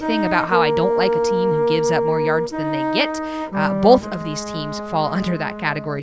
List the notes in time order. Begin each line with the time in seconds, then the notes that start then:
0.00 D#4
0.49 A#3
2.50 D#4
3.51 G3
4.00 G#3